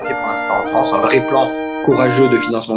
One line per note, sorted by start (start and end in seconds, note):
0.00 0.62 A#3
0.00 0.62 D4
0.00 2.51 A#4
0.00 0.65 F5
0.62 1.87 D#4
0.62 1.90 G5
1.90 2.51 D4
1.90 2.51 F4
1.90 2.51 F5